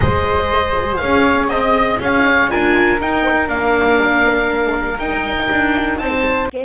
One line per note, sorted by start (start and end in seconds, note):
0.00 1.01 G#3
0.00 2.49 G#4
0.00 1.01 C5
0.00 0.96 D#5
0.96 1.49 C#4
0.96 1.50 C#5
0.96 1.46 F5
1.48 1.99 C4
1.48 1.98 D#5
1.48 2.00 D#5
2.00 2.50 C#4
2.00 2.51 C#5
2.00 2.50 F5
2.49 3.00 D4
2.49 2.99 F4
2.49 6.01 A#4
2.49 3.00 G#5
3.00 3.48 D#4
3.00 3.47 D#4
3.00 3.49 G5
3.47 4.97 A#3
3.47 4.97 D4
3.47 4.98 F5
4.98 5.48 D#4
4.98 6.50 D#4
4.98 5.98 G5
5.51 5.98 D4
5.98 6.48 C4
5.98 6.50 C5
5.98 6.48 A5